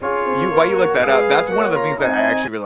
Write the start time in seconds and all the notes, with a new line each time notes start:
0.00 C#4 F4 G#4 C#5
0.25 C4
0.50 A#3 A#4
0.73 F#4
0.98 G#3 G#4 B4 F5
1.46 A#3 F#4 F#5
1.53 C#5
1.74 F4 A#5
1.97 C4 D#4 D#5 G#5